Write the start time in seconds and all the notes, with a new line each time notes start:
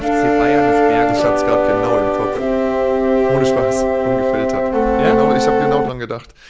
0.00 D4 A4 F5
1.17 B3 G4 D5
2.37 C4 E5
4.72 A3 A4 F#5